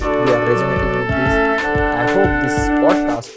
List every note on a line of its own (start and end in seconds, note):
0.00 0.54 D3
0.00 1.05 F#4
0.00 3.16 A4
0.00 1.03 D5
0.54 1.05 F#3
1.05 1.58 A3
1.05 1.59 C#4
1.05 1.61 E5
1.60 2.66 D3
1.60 3.16 D4
1.60 3.16 F#5
2.66 3.16 D4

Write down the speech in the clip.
you are resonating with this. I hope this podcast